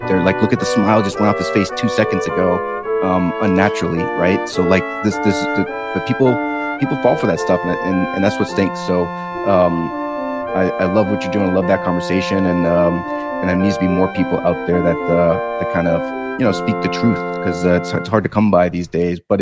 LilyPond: <<
  \new Staff \with { instrumentName = "trumpet" } { \time 4/4 \tempo 4 = 106 b'4 d''4 e''4 d''4~ | d''4 cis''2 d''4 | e''4 f''4 g''4 f''4 | g''4 a''4 g''4 a''4~ |
a''2~ a''8 g''4.~ | g''8 a''2.~ a''8 | g''2 f''4 g''4~ | g''4 f''2. | }
  \new Staff \with { instrumentName = "horn" } { \time 4/4 fis'4 b'4 cis''4 b'4~ | b'4 a'2 f'4 | a'1 | c''1~ |
c''4. d''2 c''8~ | c''2. d''4~ | d''4 c''8 ais'8 a'4 d''4 | c''8 g'8 a'2. | }
  \new Staff \with { instrumentName = "trombone" } { \time 4/4 d'4 fis'4 g'4 fis'4 | f'4 e'2 d'4 | cis'4 d'4 e'4 d'4 | e'4 f'4. e'8 f'4~ |
f'2.~ f'8 e'8~ | e'8 f'2.~ f'8~ | f'4 e'4 f'2 | e'4 c'2. | }
  \new Staff \with { instrumentName = "tuba" } { \time 4/4 b,4 b4 ais4 b8 a8 | gis4 a2 ais4 | a4 d'4 cis'4 d'4 | c'8 ais8 a8 ais8 c'4 f4~ |
f8 f'8 e'8 d'8 c'8 ais4 c'8~ | c'8 f4. f'8 e'8 d'8 c'8 | ais8 g8 c'4 d'8 c'8 ais4 | c'4 f2. | }
>>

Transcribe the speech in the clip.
They're like, look at the smile just went off his face two seconds ago, um, unnaturally, right? So like this this, the, but people people fall for that stuff, and and and that's what stinks. So um, I, I love what you're doing. I love that conversation, and um, and there needs to be more people out there that uh, that kind of you know speak the truth because uh, it's it's hard to come by these days, but